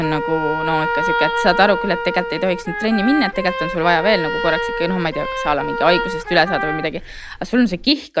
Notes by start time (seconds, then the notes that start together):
0.00 A#4
2.64 G#4
2.89 G4
3.33 C5
3.78 A#4
5.12 C5
5.57 A#4
6.25 G#4
6.45 G4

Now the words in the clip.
on nagu no ikka sihuke, et saad aru küll, et tegelikult ei tohiks nüüd trenni minna, et tegelikult on sul vaja veel nagu korraks ikka noh, ma ei tea, kas a la mingi haigusest üle saada või midagi. aga sul on see kihk